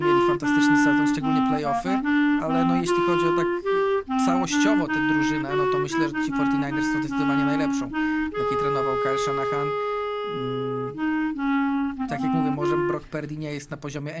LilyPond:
\new Staff \with { instrumentName = "clarinet" } { \time 4/4 \tempo 4 = 148 f'4 d'2 c'4 | ais8 c'8 d'4 c'4 f'4~ | f'4 g'4 c'4 d'4 | dis'4. fis'4 e'8 dis'8 cis'8~ |
cis'8 dis'4 cis'2 dis'8~ | dis'8 gis'2.~ gis'8~ | gis'2. dis'4 | cis'4. c'16 ais16 c'4 f'4 | }